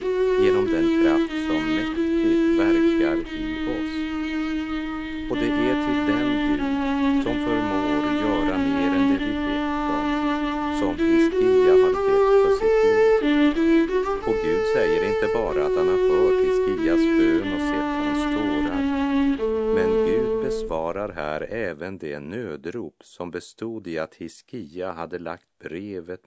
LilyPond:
\new Staff \with { instrumentName = "viola" } { \time 4/4 \tempo 4 = 93 fis'4 e'4 dis'4 e'4~ | e'4 dis'2.~ | dis'16 d'2 cis'4 d'8.~ | d'4~ d'16 cis'4 d'4.~ d'16~ |
d'4 e'8 fis'4 g'4 a'8~ | a'8 d'8 e'8 fis'16 g'16 a'2 | fis'2 e'4 d'4~ | d'4 cis'4 a2 | }